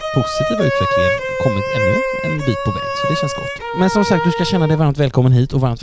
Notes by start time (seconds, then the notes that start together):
0.00 D#5
0.58 C#5
1.18 C5
2.38 C#5
3.60 A#4